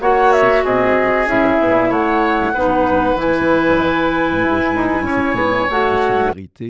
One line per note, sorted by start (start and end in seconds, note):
0.00 0.63 A#3
0.00 1.27 F#4
0.00 0.63 C#5
0.00 0.32 F#5
0.32 0.64 E5
0.63 1.26 C4
0.63 1.89 G#4
0.63 1.27 D#5
1.26 1.58 C#4
1.26 2.53 E4
1.26 1.91 E5
1.60 1.89 B3
1.89 2.52 A3
1.89 2.52 C#5
1.89 3.18 F#5
2.53 3.15 B3
2.53 3.16 D#4
2.53 5.05 B4
3.15 4.41 E3
3.15 5.69 E4
3.15 5.70 G#5
4.41 4.73 E4
4.75 5.03 D#4
5.03 5.34 C#4
5.03 6.31 C#5
5.34 5.66 B3
5.70 6.33 A3
5.70 6.33 F#4
5.70 6.33 F#5